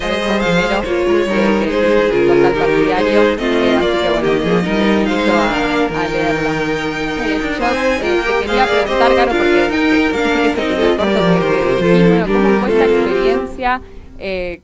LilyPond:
<<
  \new Staff \with { instrumentName = "violin" } { \time 4/4 \tempo 4 = 142 dis''4 f''4 cis''2 | c''4 ais'2 c''4 | dis''4 d''4 dis''2 | f''2 g''2~ |
g''2 gis''4 g''4 | f''4 dis''4 f''4 g''4 | f''4 dis''4 d''4 c''4~ | c''4 ais'4 a'4 g'4 | }
  \new Staff \with { instrumentName = "violin" } { \time 4/4 c''2~ c''8 ais'16 gis'16 ais'4 | gis'2 g'4 gis'4 | f'2 g'8 gis'8 ais'4 | c''4 ais'2.~ |
ais'2 c''4 ais'4 | c''8 d''8 c''4 ais'2~ | ais'4. a'8 ais'2 | a'4 g'4 f'2 | }
  \new Staff \with { instrumentName = "viola" } { \time 4/4 gis'2 f'4 dis'4~ | dis'4 f'4 dis'2 | c'4 ais2 dis'4~ | dis'4 d'4 dis'2~ |
dis'2. f'8 g'8 | gis'4 g'4 f'4 dis'4 | d'4 dis'8 f'8 g'2 | f'8 e'8 d'8 c'16 ais16 c'2 | }
  \new Staff \with { instrumentName = "cello" } { \time 4/4 gis8 g8 f8 gis8 ais8 gis8 g4 | gis4 cis4 dis4 gis4 | a4 ais4 dis8 f8 g4 | gis4 ais4 dis2~ |
dis4 dis'8 d'8 c'4 ais4 | gis8 ais8 c'4 d'4 dis'4 | ais4 c'4 g8 f8 dis8 c8 | f4 g4 a8 ais8 c'4 | }
>>